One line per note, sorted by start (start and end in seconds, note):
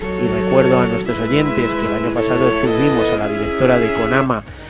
0.00 1.08 F#3
0.00 1.05 F#4
0.00 1.06 A4
0.00 1.05 C#5
1.05 2.16 G#3
1.05 4.26 E4
1.05 2.15 B4
1.05 2.12 E5
2.15 2.69 A3
2.15 3.19 A4
2.15 2.66 C#5
2.66 3.19 B3
2.66 3.20 D#5
3.19 4.26 C#4
3.19 4.26 G#4
3.19 4.26 E5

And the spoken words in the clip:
Y recuerdo a nuestros oyentes que el año pasado tuvimos a la directora de CONAMA